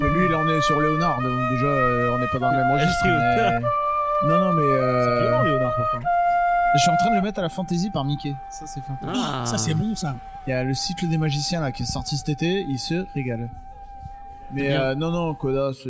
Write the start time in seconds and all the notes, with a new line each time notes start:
0.00 D5
1.18 D#5
2.41 F5
3.62 D5
4.78 D#5
6.03 F5
7.20 G5